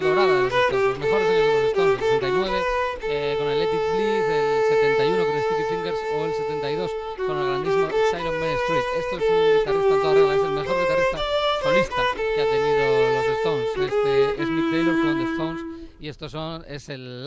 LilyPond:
\new Staff \with { instrumentName = "violin" } { \time 4/4 \tempo 4 = 121 fis'4 b'8 g'8 a'4. g'8 | a'8 fis'8 b'4 a'2~ | a'1~ | a'2~ a'8 fis'4 g'8 |
a'8 b'2 a'4 g'8~ | g'4. c''4 d''4 c''8 | b'8 a'2.~ a'16 fis'16 | gis'4 e'2. | }